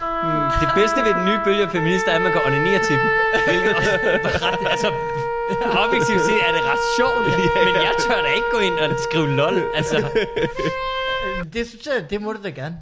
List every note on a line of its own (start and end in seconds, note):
0.00 1.74 E4
1.74 4.39 A4
4.40 10.54 A#4
10.54 11.43 C5